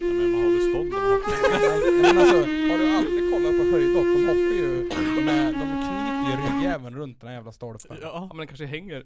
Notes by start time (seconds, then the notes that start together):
0.01 F4
0.91 G4
1.23 G#4
1.83 F4
2.44 D#4
3.06 F4
4.91 D#4
5.52 C#4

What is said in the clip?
Ja men man har väl stånd om man hoppar. men, ja, men alltså, har du aldrig kollat på höjdhopp? De hoppar ju med, de knyter ju ryggjäveln runt den här jävla stolpen Ja men den kanske hänger